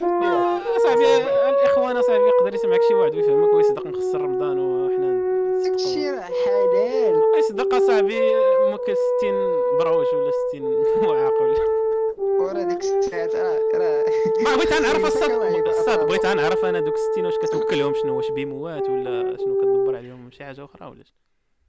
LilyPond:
\new Staff \with { instrumentName = "horn" } { \time 4/4 \tempo 4 = 96 f'4 ais'4 cis''4 b'4 | ais'4 gis'4 fis'2~ | fis'2 b'4 a'4 | g'4 c''4 b'2~ |
b'4 a'2~ a'8 g'8 | f'8 g'8 a'2.~ | a'1~ | a'2 g'8 fis'8 g'4 | }